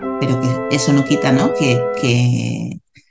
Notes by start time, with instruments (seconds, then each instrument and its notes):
0.00 tuba C4, trombone C4, horn G4, trumpet E5
0.53 horn A4
1.05 tuba G#3, trombone B3, horn B4